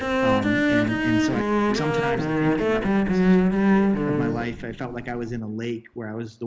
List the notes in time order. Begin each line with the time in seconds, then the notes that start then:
0.00 C4
0.43 D4
0.87 D#4
1.33 G#3
1.75 A#3
2.18 D#3
2.58 A3
2.84 G3
3.08 F#3
3.51 G3
3.94 D3